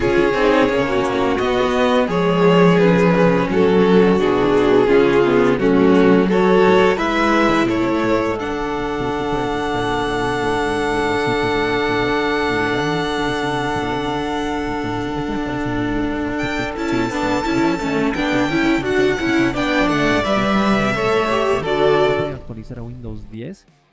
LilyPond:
<<
  \new Staff \with { instrumentName = "violin" } { \time 4/4 \tempo 4 = 86 cis''2 dis''4 cis''4 | b'4 a'4 gis'2 | fis'4 cis''4 e''4 cis''4 | fis''1~ |
fis''1~ | fis''2.~ fis''8 g''8 | a''2 g''4 fis''4 | g''8 fis''8 e''2 d''4 | }
  \new Staff \with { instrumentName = "violin" } { \time 4/4 gis'4~ gis'16 fis'4.~ fis'16 gis'4~ | gis'4 fis'2 f'4 | cis'4 a'4 b'4 a'4~ | a'1~ |
a'1~ | a'1~ | a'1 | d''2 cis''4 a'4 | }
  \new Staff \with { instrumentName = "viola" } { \time 4/4 f'8 dis'8 cis'4 b4 gis4 | cis'2 d'4 cis'8 b8 | a4 fis'4 e'2 | d'1~ |
d'1~ | d'1 | e'8 d'8 e'8 cis'8 d'8 e'8 fis'8 e'8 | d'4 b'4 a'8 g'8 fis'4 | }
  \new Staff \with { instrumentName = "cello" } { \time 4/4 cis'8 c'8 ais4 b4 f4~ | f4 fis4 b,4 cis4 | fis2 gis4 a4 | d1~ |
d1~ | d2 d'2 | cis'8 b8 cis'8 a8 b8 cis'8 d'8 cis'8 | b8 a8 g4 a4 d4 | }
>>